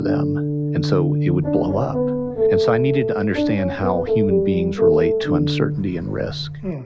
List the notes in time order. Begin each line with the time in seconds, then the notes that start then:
0.00 D3
1.44 D4
1.68 C#4
1.92 B3
2.35 A3
3.34 D4
3.55 C#4
3.82 B3
4.06 A3
4.28 G3
4.77 A3
5.24 D3